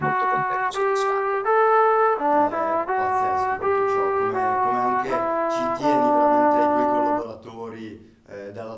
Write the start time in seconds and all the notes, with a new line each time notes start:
0.01 F#4
0.74 G4
1.45 A4
2.18 D4
2.51 E4
2.87 F#4
3.62 G4
4.33 F#4
5.09 E4
5.80 D4